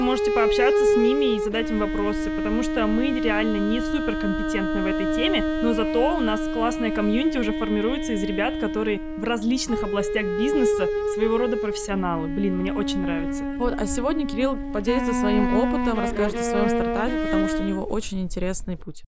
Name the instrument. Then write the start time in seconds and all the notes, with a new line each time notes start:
viola
0.00 G#4
1.52 D#4
9.68 G#4
11.89 C#4
14.85 B3
15.95 A#3
16.14 G#3
16.33 A#3
17.06 D#4